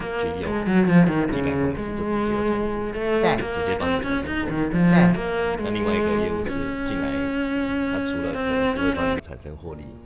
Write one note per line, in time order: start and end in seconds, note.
0.00 0.42 A#3
0.46 0.66 G#3
0.66 0.88 F#3
0.88 1.07 F3
1.07 1.29 D#3
1.31 1.75 C#3
1.76 2.94 G#3
2.94 3.37 A3
3.40 3.80 A#3
3.80 4.02 C4
4.03 4.24 C#4
4.26 4.48 D#4
4.49 4.71 D#3
4.73 5.15 F3
5.15 5.58 A#3
5.58 6.46 G#3
6.48 8.34 C#4
8.34 8.77 C4
8.77 8.95 C#4
8.95 9.17 C4